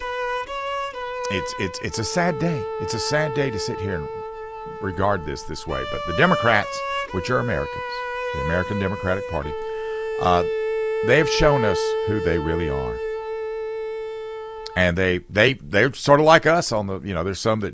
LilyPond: \new Staff \with { instrumentName = "violin" } { \time 4/4 \tempo 4 = 129 b'4 cis''4 b'2 | a'1~ | a'1~ | a'16 d''2 cis''4 b'8.~ |
b'1~ | b'16 a'2.~ a'8.~ | a'1~ | a'1 | }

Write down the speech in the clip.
it's it's it's a sad day. It's a sad day to sit here and regard this this way, but the Democrats, which are Americans, the American Democratic Party, uh, they have shown us who they really are. And they they they're sort of like us on the you know there's some that